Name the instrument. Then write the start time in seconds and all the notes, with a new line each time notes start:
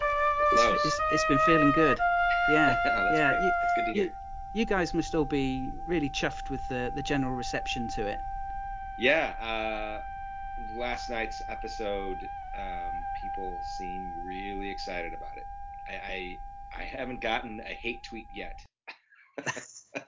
flute
0.00 D5
0.97 D#5
1.98 F5
3.92 G5